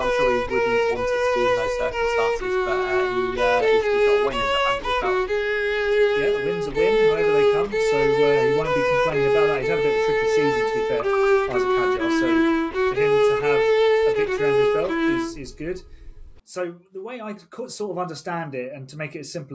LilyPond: \new Staff \with { instrumentName = "violin" } { \time 4/4 \tempo 4 = 125 b'4 ais'4 b'2 | ais'4 fis'2 b'8 a'8 | gis'4 cis''4 b'8 fis'8 gis'4~ | gis'2 a'4 gis'4 |
a'2 b'4 gis'4 | a'2. g'4 | fis'4 e'4. fis'8 gis'4 | a'4. gis'16 fis'16 gis'4 e'4 | }